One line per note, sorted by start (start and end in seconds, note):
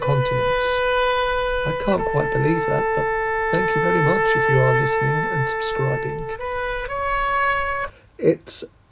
0.00 1.97 B4
1.98 6.39 A4
6.39 6.88 B4
6.88 7.86 C#5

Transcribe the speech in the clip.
continents. I can't quite believe that, but thank you very much if you are listening and subscribing. It's